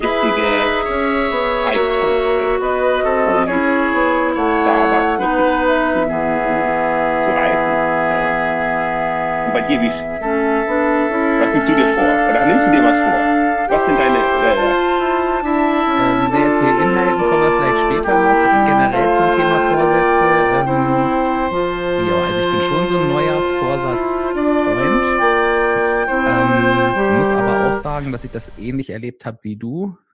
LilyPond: <<
  \new Staff \with { instrumentName = "flute" } { \time 4/4 \tempo 4 = 69 e''2. dis''4 | cis''4 fis''4. e''4.~ | e''1~ | e''4.~ e''16 f''2 g''16~ |
g''8. a''2.~ a''16~ | a''8. g''4 f''8 g''4.~ g''16~ | g''8. a''2.~ a''16~ | a''4 g''2. | }
  \new Staff \with { instrumentName = "oboe" } { \time 4/4 b'4 cis''2 b'8 a'8 | gis'4 cis''4 b'4 gis'4~ | gis'2.~ gis'8. a'16~ | a'2.~ a'8. c''16~ |
c''4.~ c''16 e''4 a'4 d''16~ | d''8. g'4 c''4 d''4 c''16~ | c''1 | d''2 c''4. ais'8 | }
  \new Staff \with { instrumentName = "clarinet" } { \time 4/4 gis'2 fis'2 | e'2 dis'4 b4~ | b2.~ b8. cis'16~ | cis'16 d'8 e'8 cis'8 d'2 g'16~ |
g'8. f'4 e'4 f'4~ f'16~ | f'8. e'4 f'2 e'16~ | e'8. f'2.~ f'16~ | f'2 e'8 f'8 g'4 | }
  \new Staff \with { instrumentName = "bassoon" } { \time 4/4 e'8 dis'8 cis'8 b8 ais4 b8 c'8 | cis'8 b8 a4 b4 e4~ | e2.~ e8. a16~ | a16 b8 cis'8 a8 d'2 e'16~ |
e'8. f'8 e'8 d'8 cis'8 d'8 c'8 ais16~ | ais16 a8 ais8 g8 a4 ais4 c'16~ | c'8. f2~ f16 f'8 e'8 | d'8 c'8 ais4 c'4 g4 | }
>>